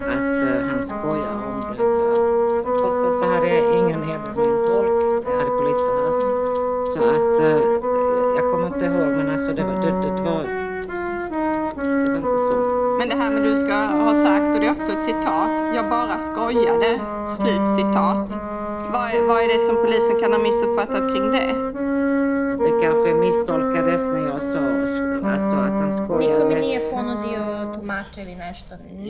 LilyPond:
\new Staff \with { instrumentName = "bassoon" } { \time 4/4 \tempo 4 = 69 cis'4 gis4 ais4 b4 | ais8 gis8 ais4 b2 | ais4 b4 cis'4 fis4 | fis'8 f'8 dis'8 cis'8 b4 cis'4 |
d'4 dis'2 ais8 gis8 | g4 gis4 ais2 | c'4 cis'4 ais4 c'4 | cis'4 g4 dis4 gis4 | }